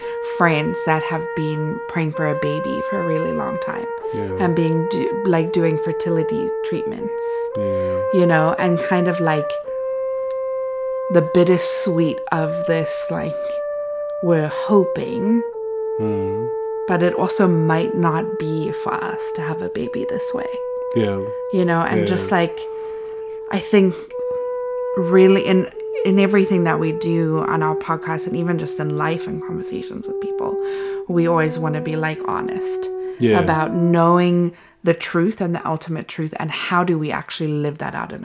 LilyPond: \new Staff \with { instrumentName = "horn" } { \time 4/4 \tempo 4 = 56 ais'2 c''4. ais'16 a'16 | ais'4 a'4. ais'8 c''4 | d''4 c''2~ c''8 d''8~ | d''4. c''8 ais'8 a'4.~ |
a'2~ a'8 b'4.~ | b'8 a'2 b'4. | a'4. g'8 fis'2 | g'4 b4 fis'4 e'4 | }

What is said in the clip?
friends that have been praying for a baby for a really long time Yeah. and being do, like doing fertility treatments, yeah. you know, and kind of like the bittersweet of this, like, we're hoping, Mm. but it also might not be for us to have a baby this way Yeah. you know and just like i think really in in everything that we do on our podcast and even just in life and conversations with people we always want to be like honest Yeah. about knowing the truth and the ultimate truth and how do we actually live that out in